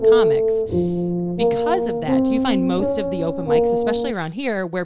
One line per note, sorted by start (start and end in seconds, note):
0.00 0.69 A3
0.71 1.37 F3
1.37 2.06 A#3
2.06 2.75 C4
2.78 3.46 C#4
3.46 4.11 A#3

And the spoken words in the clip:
comics. Because of that, do you find most of the open mics, especially around here, where